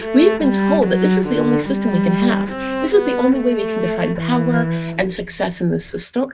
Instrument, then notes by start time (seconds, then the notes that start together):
cello
0.00 A3
0.40 G3
0.84 F#3
1.24 D3
1.64 G3
2.49 C4
2.91 B3
3.32 A3
4.16 E3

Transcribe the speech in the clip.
We've been told that this is the only system we can have. This is the only way we can define power and success in this system.